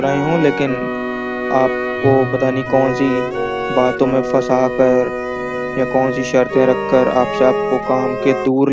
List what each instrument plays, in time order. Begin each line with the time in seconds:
0.00 tuba F#3, saxophone C#4, violin A#4, trumpet F#5
0.66 tuba B3, saxophone B3, violin F#4, trumpet D#5
2.03 tuba B2
2.64 tuba B3, saxophone F#4, violin B4
3.31 tuba A#3, violin C#5, trumpet F#5
3.99 tuba B3, violin B4, trumpet D#5
6.48 tuba G3, saxophone A#4, violin C#5
7.14 tuba G#3, saxophone G#4
7.83 violin C5
8.15 saxophone F#4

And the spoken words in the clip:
रहे हों, लेकिन आपको पता नहीं कौन सी बातों में फंसा कर या कौन सी शर्तें रख कर आपसे आपको काम के दूर